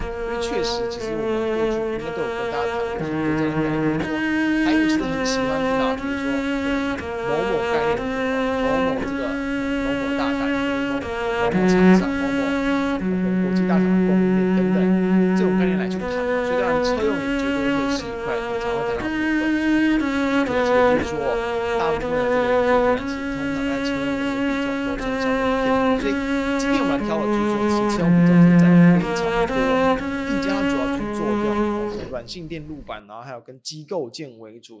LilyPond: \new Staff \with { instrumentName = "cello" } { \time 4/4 \tempo 4 = 60 ais4 a4 ais4 dis4 | dis'4 c'4 cis'4 ais4 | c'4 cis'2 ais8 fis8 | cis'4 fis2. |
b4 cis'4 ais4 dis'4 | cis'8 b8 ais4 b4 cis'4~ | cis'4 c'4 cis'4 gis4 | f4 ais8 c'8 cis'4 gis4 | }